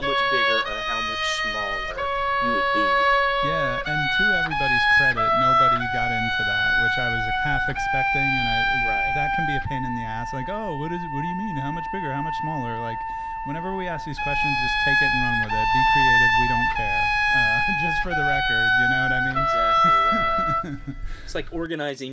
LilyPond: \new Staff \with { instrumentName = "oboe" } { \time 4/4 \tempo 4 = 93 cis''4 dis''2 cis''4~ | cis''2 fis''4 gis''4 | e''4 fis''2. | g''2. a''4~ |
a''1~ | a''2 gis''2 | a''2 gis''2 | fis''2 e''2 | }